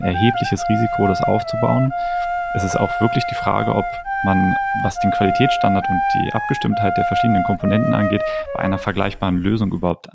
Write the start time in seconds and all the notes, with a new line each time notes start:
0.00 F5
0.13 G5
0.34 F5
0.43 G5
0.57 F5
1.44 E5
1.89 F5
4.04 G5
4.94 F5
5.81 G5
6.23 G#5
6.70 F5
7.59 D#5
8.44 C#5